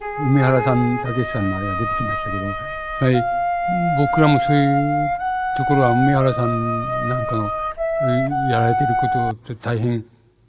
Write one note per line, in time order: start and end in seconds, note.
0.00 1.04 G#4
1.04 3.11 D#5
3.12 5.18 F5
5.18 6.18 F#5
6.18 7.73 D#5
7.76 8.28 E5
8.28 9.31 F#5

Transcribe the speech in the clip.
梅原さん、竹内さんのあれが出てきましたけども、はい、僕らもそういうところは梅原さんなんかのやられていることと大変、